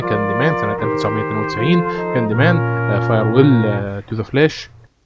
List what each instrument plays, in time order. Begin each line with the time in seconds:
0.00 tuba F3, trombone F4, horn A#4, trumpet D5
0.78 tuba D#3, trombone G4, trumpet C5
1.55 tuba F3, trombone F4, horn A4
1.95 trombone D#4
2.30 tuba A#2, trombone C#4, horn F4, trumpet A#4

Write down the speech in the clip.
كاندي مان سنه 1992 Candyman Farewell to the Flesh